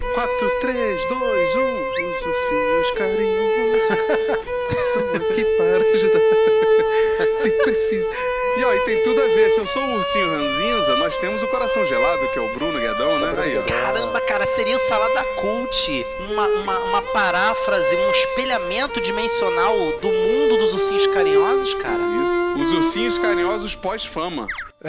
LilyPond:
\new Staff \with { instrumentName = "violin" } { \time 4/4 \tempo 4 = 81 b'4 c''2 b'4 | a'2 b'4 a'4~ | a'2. b'4 | a'4 cis''4 d''4 c''4~ |
c''4 d''4 c''2~ | c''2 gis'8 ais'8 c''4~ | c''4. ais'4. a'4 | g'4. f'4 e'8 f'4 | }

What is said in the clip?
4, 3, 2, 1. Os ursinhos carinhosos estão aqui para ajudar. Se precisa. E ó, e tem tudo a ver. Se eu sou o ursinho ranzinza, nós temos o coração gelado, que é o Bruno Guedão, né? Bruno Aí, ó. Caramba, cara, seria o Salada Cult. Uma, uma, uma paráfrase, um espelhamento dimensional do mundo dos ursinhos carinhosos, cara. Isso. Os ursinhos carinhosos pós-fama.